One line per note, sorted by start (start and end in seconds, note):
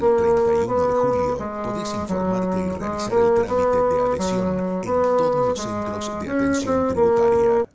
0.00 0.66 A#3
0.66 1.36 B3
1.38 2.08 G#3
2.08 2.77 F#3
2.79 3.10 G#3
3.10 3.44 A#3
3.47 4.17 B3
4.17 4.85 F#3
4.85 5.54 B3
5.56 6.25 G#3
6.25 6.60 C#4
6.65 6.95 C4
6.95 7.65 A#3